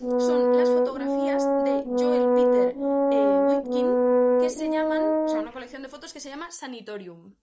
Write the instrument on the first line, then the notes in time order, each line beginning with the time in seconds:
horn
0.00 B3
0.93 C#4
1.84 B3
2.73 C#4
3.62 B3
4.56 D#4